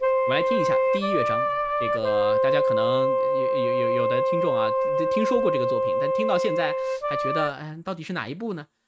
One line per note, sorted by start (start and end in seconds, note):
0.00 1.00 C5
1.00 2.00 D5
2.01 7.00 C5
7.00 7.50 D5